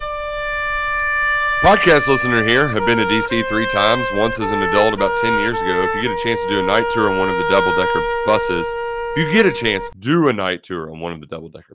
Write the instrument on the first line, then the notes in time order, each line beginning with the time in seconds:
oboe
0.00 D5
2.77 A#4
3.29 C5
4.40 A4
4.97 A#4
5.51 A4
6.05 A#4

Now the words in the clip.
Podcast listener here. Have been to DC three times, once as an adult about 10 years ago. If you get a chance to do a night tour on one of the double decker buses, if you get a chance, do a night tour on one of the double decker